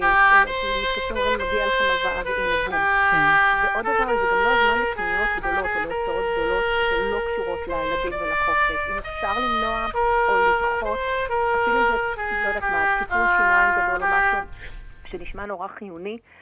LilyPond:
\new Staff \with { instrumentName = "oboe" } { \time 4/4 \tempo 4 = 133 g'4 c''4. b'8 c''4~ | c''4 b'4 g'2~ | g'8 a'8 ais'2 gis'4 | g'8 gis'8 ais'2.~ |
ais'4 c''4 d''2 | dis''2 ais'2 | c''4 ais'2 gis'4 | g'4 f'2 g'4 | }